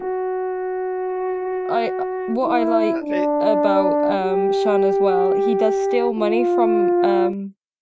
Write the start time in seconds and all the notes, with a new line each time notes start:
0.00 F#4
2.42 E4
3.01 D4
4.20 G4
6.16 F4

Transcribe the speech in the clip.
I what I like Uh, it- about um Shan as well, he does steal money from um